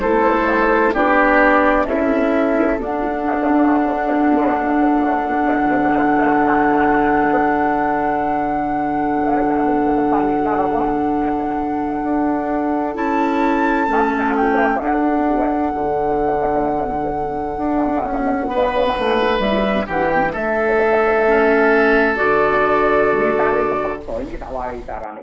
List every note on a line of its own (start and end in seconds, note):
0.00 0.95 A3
0.00 0.94 E4
0.00 0.93 A4
0.00 0.92 C5
0.93 1.85 B3
0.93 1.86 D4
0.93 1.86 G4
0.93 1.87 D5
1.85 2.78 C#4
1.85 2.78 E4
1.85 18.49 A4
1.85 2.79 E5
2.79 12.94 D4
2.79 5.57 D4
2.79 12.96 F#5
5.58 12.03 D3
12.03 12.95 D4
12.94 13.87 C#4
12.94 13.87 E4
12.94 14.34 A5
13.87 14.79 A3
13.87 14.78 C#4
14.35 14.79 G5
14.78 21.25 D4
14.78 15.72 D4
14.78 19.40 F#5
15.74 17.57 D3
17.57 18.03 D4
18.04 18.47 C#4
18.47 18.93 B3
18.47 19.86 B4
18.98 19.39 A3
19.39 19.85 G3
19.39 19.86 E5
19.86 20.34 E3
19.86 20.32 G4
19.86 20.09 F#5
20.09 20.32 G5
20.32 22.18 A3
20.32 24.01 A4
20.32 22.16 E5
21.27 22.15 C#4
22.15 24.04 D3
22.15 24.00 F#4
22.15 24.00 D5